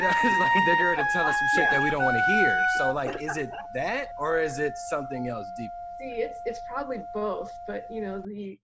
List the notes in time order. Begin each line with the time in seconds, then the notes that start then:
0.00 A#5
0.97 G#5
1.98 F#5
2.93 F5